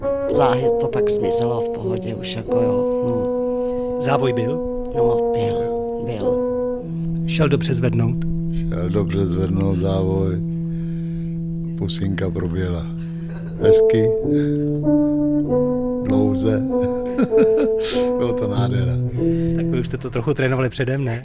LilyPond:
\new Staff \with { instrumentName = "tuba" } { \time 4/4 \tempo 4 = 97 cis'8 b8 ais8 gis8 ais4 fis4 | b1 | ais2 b4 e4~ | e1~ |
e1~ | e2 a4 d4 | d'4 b4 c'4 b4 | a4 b4 b,4 e4 | }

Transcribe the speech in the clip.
záhy to pak zmizelo v pohodě už jako jo. No. Závoj byl? No, byl, byl. Šel dobře zvednout? Šel dobře zvednout závoj. Pusinka proběhla hezky, dlouze. Bylo to nádhera. Tak vy už jste to trochu trénovali předem, ne?